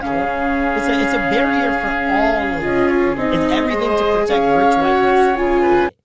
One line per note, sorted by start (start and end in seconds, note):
0.00 2.63 C#3
0.00 2.59 C#4
0.00 3.69 G#4
0.00 2.60 F5
2.60 3.16 C#4
2.60 3.15 F4
2.60 2.87 D#5
2.87 3.15 C#5
3.16 3.70 C4
3.16 3.68 D#4
3.16 4.27 D#5
3.68 4.26 G#3
3.68 4.77 G#4
3.68 4.23 C5
4.27 5.37 C#4
4.27 5.61 C#5
4.27 4.81 F5
4.80 5.35 F#4
4.80 5.36 F#5
5.35 5.89 C#3
5.35 5.89 F4
5.35 5.89 G#5
5.61 5.89 B4